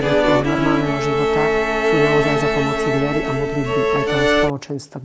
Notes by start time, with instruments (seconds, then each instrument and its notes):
0.00 cello B3, viola D4, violin G#4 D5
0.24 violin F#4
0.43 viola C#4, cello C#4, violin E4 E5
0.84 cello A3, violin A4
3.64 viola A4, violin C#5
4.06 cello D4, violin D5 F#5